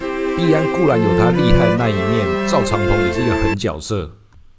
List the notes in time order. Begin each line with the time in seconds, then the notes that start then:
0.00 C4 E4 G4 C5
0.90 F3 F4 A4
1.33 B4 D5
1.77 A3 G4 C5 E5
2.26 G3
2.69 A3 F4 F5
3.14 E4 A5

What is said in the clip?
币安固然有它厉害的那一面，赵长鹏也是一个狠角色，